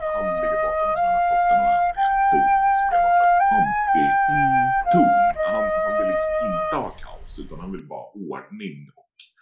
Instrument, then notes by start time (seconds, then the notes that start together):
flute
0.00 D#5
0.95 F5
1.95 G5
2.91 F5
3.39 G5
3.63 G#5
3.87 G5
4.84 F5
5.34 D#5